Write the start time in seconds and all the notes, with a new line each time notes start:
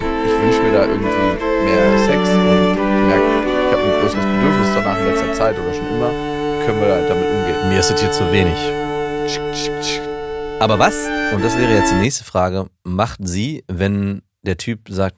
0.00 A3 C4 E4 A4
1.02 D4 B4
1.39 E4 A4 C5
1.73 G3
2.07 F#3 D4 D5
2.76 G3 G4 B4
3.10 A3
3.43 B3 F#4 D5
3.80 A3
4.12 G3 B4 E5
4.81 A3 C#4 A4
5.50 D3 D4 F#5
10.69 D4
11.03 G5
11.36 C#4 E4 A5